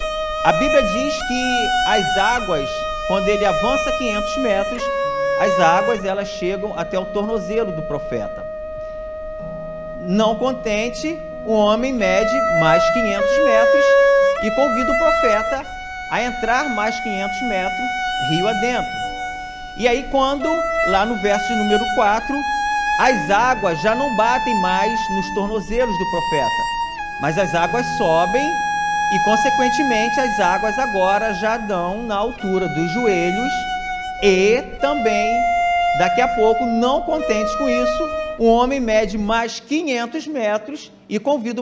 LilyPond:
\new Staff \with { instrumentName = "violin" } { \time 4/4 \tempo 4 = 50 dis''4 fis''4 dis''2 | cis''4 dis''2.~ | dis''2 e''4 cis''4 | e''4 fis''2.~ |
fis''4 e''8 fis''4 gis''4 a''8~ | a''4. ais''4 gis''4.~ | gis''2. fis''4~ | fis''4 f''2 dis''4 | }